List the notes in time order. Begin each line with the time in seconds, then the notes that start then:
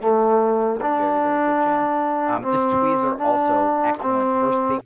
0.00 A3
0.81 D4
2.41 C4
3.17 D4
4.02 C4